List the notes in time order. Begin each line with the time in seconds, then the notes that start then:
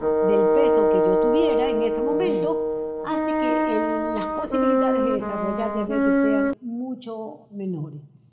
0.00 D#3
3.08 D#4
4.50 C4
5.20 G#3
5.87 C#4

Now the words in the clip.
del peso que yo tuviera en ese momento, hace que las posibilidades de desarrollar diabetes sean mucho menores.